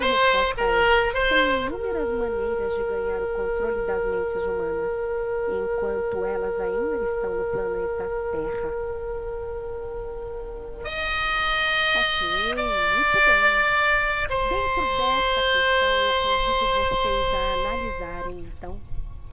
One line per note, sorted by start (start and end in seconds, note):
0.00 0.54 C5
0.57 1.14 A#4
1.14 1.70 C5
1.70 10.84 A#4
10.84 12.55 D#5
12.57 14.28 D5
14.29 18.29 C5